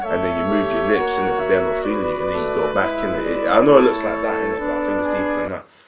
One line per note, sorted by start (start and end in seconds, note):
0.00 0.94 A3
0.00 0.47 A4
0.00 1.82 C#5
0.00 0.94 E5
0.47 0.92 G4
0.94 1.86 A#3
0.94 2.76 F#4
0.94 1.38 F#5
1.38 1.83 E5
1.83 2.31 B3
1.83 3.65 B4
1.83 2.73 D5
2.32 2.74 A3
2.74 3.65 G#3
2.74 4.57 E4
2.74 3.20 E5
3.23 3.67 D5
3.66 4.57 A3
3.66 5.02 A4
3.66 4.58 C#5
4.57 5.48 B3
4.57 5.48 D4
4.57 5.48 D5
5.02 5.48 G#4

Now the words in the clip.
and then you move your lips in it, but they're not feeling you, and then you go back in it. I know it looks like that in it, but I think it's deeper than that.